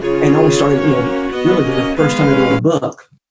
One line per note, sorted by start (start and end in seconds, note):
0.00 0.64 C#3
0.00 0.66 F4
0.00 0.66 G#4
0.00 1.31 C#5
0.64 1.29 A#3
0.64 1.32 C#4
0.64 1.95 F#4
1.31 1.61 B3
1.31 1.63 B3
1.31 1.97 D#5
1.61 1.93 A#3
1.61 1.96 C#4
1.95 2.59 G#3
1.95 2.28 B3
1.95 2.59 B4
1.95 2.59 F5
2.28 2.59 C#4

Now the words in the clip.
And only started, you know, really the first time I ever wrote a book